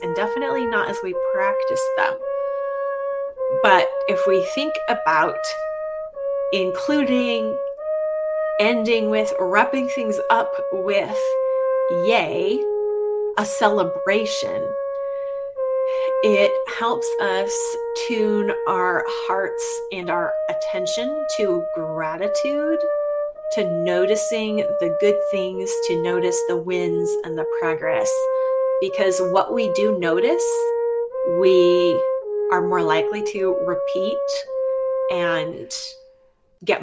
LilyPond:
\new Staff \with { instrumentName = "horn" } { \time 4/4 \tempo 4 = 54 ais'4 c''4 cis''4 c''8 cis''8 | dis''4. cis''4. dis''4 | cis''2 c''4 gis'4 | cis''2 c''4 ais'4~ |
ais'2 dis''2 | d''4 dis''4 d''4 ais'4 | gis'8 ais'8 c''4 cis''8 c''8 ais'4 | c''4 gis'4 cis''4 c''4 | }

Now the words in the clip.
and definitely not as we practice them. But if we think about including, ending with, wrapping things up with yay, a celebration, it helps us tune our hearts and our attention to gratitude to noticing the good things, to notice the wins and the progress. Because what we do notice, we are more likely to repeat and get